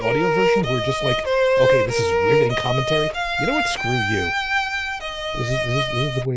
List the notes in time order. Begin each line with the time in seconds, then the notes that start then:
0.00 A#4
0.63 D#5
1.24 C5
1.88 A#4
2.49 D#5
3.14 F5
3.76 G5
5.00 D#5